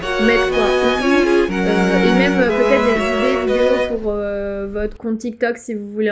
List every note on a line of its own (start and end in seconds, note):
0.00 0.48 A#3
0.00 1.01 F#4
0.00 0.49 C#5
0.00 0.51 F#5
0.48 0.97 B3
0.48 1.00 D#5
0.48 1.50 G#5
0.99 1.48 C#4
0.99 1.49 F4
0.99 1.24 C#5
1.24 1.48 G#4
1.48 2.46 F#3
1.48 2.46 C#4
1.48 2.47 A#4
1.48 2.49 F#5
2.46 2.95 G#3
2.46 2.94 G#4
2.46 2.97 B4
2.46 3.47 E5
2.94 3.47 A#3
2.94 3.92 F#4
2.94 3.46 C#5
3.46 3.97 B3
3.46 3.95 B4
3.46 3.96 D#5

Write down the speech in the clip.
mettre quoi où, euh, et même euh, peut-être des idées vidéo pour votre compte TikTok si vous voulez